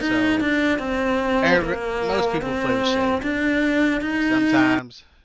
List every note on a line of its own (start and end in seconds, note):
0.00 0.40 D#4
0.40 0.78 D4
0.78 1.58 C4
1.62 2.41 A#3
2.41 3.21 C4
3.22 4.01 D4
4.01 4.79 D#4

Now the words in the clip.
So, every, most people play with Shade. Sometimes